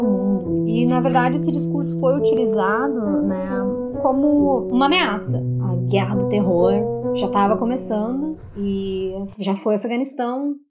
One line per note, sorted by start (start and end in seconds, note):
0.00 0.44 B3
0.45 2.18 E3
2.18 3.05 A3
3.05 3.27 D4
3.28 3.49 C#4
3.49 3.93 B3
3.93 4.37 C#4
4.39 5.26 F#3
5.26 6.13 B2
6.13 6.57 B3
6.58 7.02 A#3
7.02 7.46 B3
7.46 8.34 F#3